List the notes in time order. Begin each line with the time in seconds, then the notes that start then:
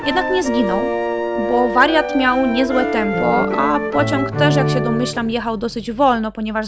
0.00 C4 D#4 C5 A5
0.42 A#3 F4 D5 A#5
1.86 B3 G5
2.08 D4
2.27 C4 E4 C5
2.50 A#4
2.68 D4 A4 F5
3.09 F3 D4
3.30 G3
3.51 A3 E5
3.74 D5
3.91 A2 C#4 E5
4.11 G4
4.32 D3 A3 F#4 D5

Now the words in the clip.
Jednak nie zginął, bo wariat miał niezłe tempo, a pociąg też, jak się domyślam, jechał dosyć wolno, ponieważ